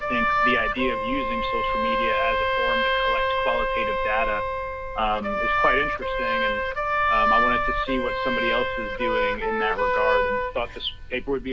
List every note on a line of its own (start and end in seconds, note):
0.00 0.75 D5
0.76 5.23 C5
5.23 5.98 D5
6.00 6.75 C5
6.75 7.86 D5
7.86 8.99 C5
8.99 9.36 B4
9.40 9.76 A4
9.76 10.51 B4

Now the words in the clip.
think the idea of using social media as a forum to collect qualitative data um, is quite interesting. And um, I wanted to see what somebody else is doing in that regard and thought this paper would be